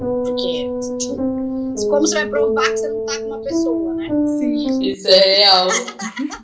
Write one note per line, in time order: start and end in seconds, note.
0.00 1.17 B3
1.18 1.75 C4
1.75 2.33 G#3
2.33 3.50 A3
3.50 4.08 E4
4.08 4.64 D4
4.64 4.93 C4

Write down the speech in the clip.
porque como você vai provar que você não tá com uma pessoa, né? Sim. Isso é real.